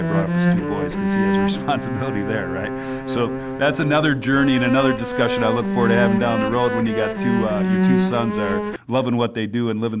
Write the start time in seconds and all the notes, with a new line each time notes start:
0.00 E3
0.27 F3
0.59 D3
0.93 G3
1.52 C3
4.37 C4
4.99 B3
5.60 G3
6.21 C4
6.54 B3
6.86 A3
7.15 G3
7.50 F#3
8.10 G#3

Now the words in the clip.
I brought up his two boys because he has a responsibility there, right? So that's another journey and another discussion I look forward to having down the road when you got two uh, your two sons are loving what they do and living